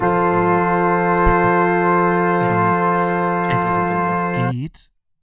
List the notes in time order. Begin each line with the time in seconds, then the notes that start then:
0.00 F3 F4 A4 C5